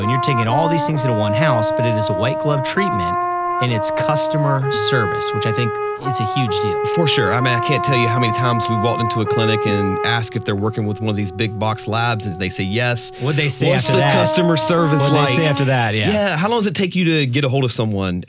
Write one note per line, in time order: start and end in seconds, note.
0.00 0.46 F4
0.47 0.93 D4
0.94 2.75 D#4
2.75 3.68 F4
3.68 4.60 D#4
4.61 6.00 G#4
6.04 6.47 F#4
6.47 7.38 G#4
7.38 9.23 F4
9.25 10.17 G#4
10.17 13.83 F#4
13.83 14.75 D#4
14.77 15.69 C#4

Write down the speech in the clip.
And you're taking all these things into one house, but it is a white glove treatment and it's customer service, which I think is a huge deal. For sure. I mean, I can't tell you how many times we've walked into a clinic and asked if they're working with one of these big box labs, and they say yes. What'd they say What's after the that? customer service What'd they like? say after that? Yeah. Yeah. How long does it take you to get a hold of someone?